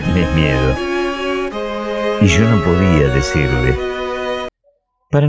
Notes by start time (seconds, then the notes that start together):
0.00 C4 D#4 D#5 G#5
0.75 C#4 F4 C#5
1.15 F#4
1.50 G#3 G#4 C5 D#5
2.25 C#4 C#5 E5
2.66 B3
2.99 A#3 F#4 F#5
3.73 B3 B4 D#5